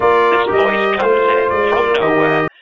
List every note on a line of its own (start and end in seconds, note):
0.00 0.50 A#3
0.00 0.47 F4
0.00 0.96 A#4
0.00 0.49 D5
0.47 1.00 G3
0.47 0.97 G4
0.47 1.01 D#5
0.96 1.50 A3
0.96 1.99 F4
0.96 1.71 C5
0.96 1.49 C5
1.49 1.76 G#3
1.49 1.99 D5
1.74 1.99 A#3
1.74 2.48 A#4
1.99 2.48 D#3
1.99 2.48 G4
1.99 2.48 D#5